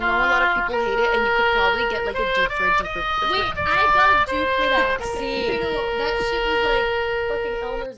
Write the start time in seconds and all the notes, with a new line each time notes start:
0.00 F4
0.71 A#4
2.14 C5
2.49 D5
2.83 D#5
3.55 D5
4.27 C5
4.99 A#4